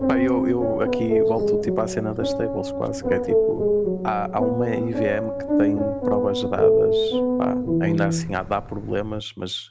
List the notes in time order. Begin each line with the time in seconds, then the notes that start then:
0.00 C4
0.59 C#4
0.85 B3
1.09 A3
1.38 G#3
1.65 F#3
2.20 C#4
3.04 B3
3.27 A3
3.58 G#3
3.84 F#3
4.38 B3
4.94 C#4
5.48 D4
5.76 C#4
6.01 B3
6.58 A3
7.11 B3
7.66 E3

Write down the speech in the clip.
Eu, eu aqui volto tipo à cena das tables, quase, que é tipo. Há, há uma IVM que tem provas dadas, pá, ainda assim há, dá problemas, mas